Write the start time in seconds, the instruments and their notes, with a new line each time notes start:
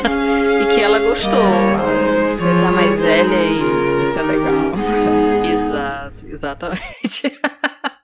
0.00 clarinet C#4, cello C#4, viola G#4, violin F5
1.20 cello G3, clarinet A#3, viola A#4, violin D#5
1.50 violin C#5
1.77 cello G#3, clarinet D#4, viola G#4, violin C5
2.37 cello F3, clarinet F4, violin C#5
2.69 cello G3
2.97 cello G#3, clarinet D#4, violin C5
3.26 violin A#4
3.56 cello C#3, clarinet F4
4.13 cello D#3, clarinet D#4, viola G4
4.43 clarinet C#4
4.72 cello G#2, clarinet B3, viola D#4, violin G#4